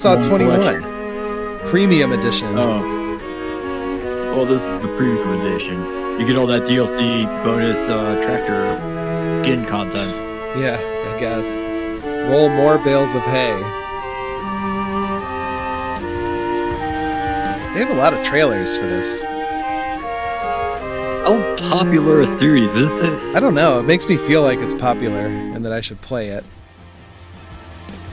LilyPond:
<<
  \new Staff \with { instrumentName = "flute" } { \time 4/4 \tempo 4 = 75 e''4 dis''4. cis''8 b'4 | cis''4 dis''4 b'4 cis''4 | dis''4 e''4 fis''4 e''4~ | e''2. fis''8 g''8 |
a''4 ais''2 a''4 | ais''4 g''4 gis''2 | g''4 f''4 dis''4 cis''4 | c''4 ais'2 gis'4 | }
  \new Staff \with { instrumentName = "viola" } { \time 4/4 gis'8 g'8 gis'4 ais'4 gis'4 | fis'2 gis'4 fis'4~ | fis'4 gis'4 a'4 gis'4 | cis''2. a'4 |
d''4. c''8 d''4 dis''4 | ais'2 c''4 ais'4~ | ais'8 c''8 cis''4 c''8 ais'8 gis'4~ | gis'2 g'4 dis'4 | }
  \new Staff \with { instrumentName = "viola" } { \time 4/4 cis'8 ais8 b4 ais8 dis'4 e'8 | dis'8 cis'8 b8 cis'8 dis'4 cis'4 | b4. e'4 dis'8 e'4~ | e'4 a'4 e'4 d'4~ |
d'8 a'8 g'2. | f'4 dis'2 f'4 | dis'4 ais'8 gis'8 g'4 f'4 | dis'4 f'4 dis'8 cis'8 c'4 | }
  \new Staff \with { instrumentName = "cello" } { \time 4/4 cis'4 gis4 g4 gis4 | ais4 b8 ais8 gis4 ais4 | b4 gis8 cis'8 a8 b8 e4 | a2. d'8 e'8 |
fis'4 g'4 g4 c'4 | d'4 dis'8 d'8 c'4 d'4 | dis'4 ais4 c'4 f8 g8 | gis4 cis4 dis4 gis,4 | }
>>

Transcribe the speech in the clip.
saw 21. collection. Premium edition. Oh. Well, this is the premium edition. You get all that DLC bonus uh, tractor skin content. Yeah, I guess. Roll more bales of hay. They have a lot of trailers for this. How popular a series is this? I don't know. It makes me feel like it's popular and that I should play it.